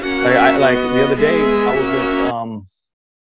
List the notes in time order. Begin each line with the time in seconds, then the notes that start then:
0.00 A#3 C#4 F#4 F#5
0.29 E5
0.59 B3 D#5
1.16 G#3 G#4 E5
1.73 A#3 C#4 F#4